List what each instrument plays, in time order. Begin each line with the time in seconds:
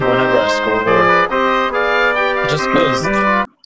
0.00 bassoon C4, trombone D#4, trumpet G4, oboe C5
0.41 bassoon G#3, trumpet C5
0.85 bassoon F3, trombone G#4, oboe D5
1.07 trumpet B4
1.29 bassoon C4, trombone G4, trumpet C5, oboe D#5
1.68 bassoon B3, trombone G#4, trumpet D5, oboe F5
2.15 trombone G4, oboe G5
2.35 oboe F5
2.57 bassoon C4, trumpet C5, oboe D#5
3.02 bassoon G3, trumpet B4, oboe D5
3.25 trombone F4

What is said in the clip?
whenever i score just because